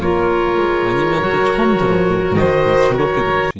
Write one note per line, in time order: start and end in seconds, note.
0.00 0.57 A#3
0.00 1.19 F4
0.00 2.38 A#4
0.00 2.35 C#5
0.57 1.16 G#3
1.19 1.79 F#3
1.19 3.51 F#4
1.79 2.34 F3
2.34 3.51 D#3
2.34 2.93 C5
2.34 2.94 D#5
2.93 3.51 A#4
2.93 3.51 C#5